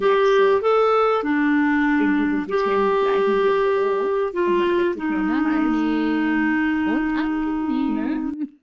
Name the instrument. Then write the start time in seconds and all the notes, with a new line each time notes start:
clarinet
0.01 G4
0.61 A4
1.23 D4
2.49 G4
4.33 F4
4.96 D#4